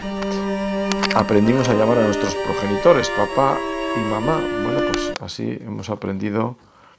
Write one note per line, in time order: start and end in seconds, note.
0.00 1.42 G3
0.00 4.20 G4
0.00 1.42 D5
0.00 5.14 A#5
1.42 1.87 C4
1.42 2.34 D#5
1.87 2.34 D4
2.34 2.82 G4
2.34 3.28 D5
2.84 3.29 F4
3.28 4.22 E4
3.28 4.19 C#5
4.19 5.14 D4
4.19 5.13 F4
4.19 5.13 D5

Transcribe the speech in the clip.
aprendimos a llamar a nuestros progenitores, papá y mamá. Bueno, pues así hemos aprendido